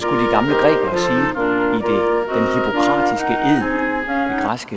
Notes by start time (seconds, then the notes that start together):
0.00 A#3 F4 A#4 D5
0.46 D#3 G4 C5
0.89 F3 F4 A4
1.12 D#4
1.34 A#2 D4 F4 A#4
1.79 A#3 F4 A#4 D5
2.24 C4 F#4 D#5
2.72 D4 F4 F5
3.14 D#4 F#5
3.59 C4 G#4 G#5
4.05 C#4 F5
4.27 D#4 F#5